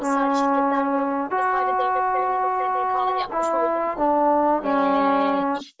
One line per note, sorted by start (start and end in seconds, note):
0.00 1.30 C#4
1.30 3.28 F#4
3.32 3.97 E4
3.97 4.62 D4
4.62 5.61 C#4